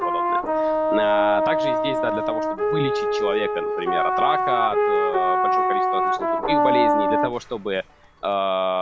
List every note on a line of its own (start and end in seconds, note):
0.00 0.43 F4
0.45 2.57 D#4
2.57 3.85 G#4
3.85 4.71 F#4
4.71 5.13 G#4
5.13 6.20 F#4
6.20 6.41 E4
6.46 7.32 D4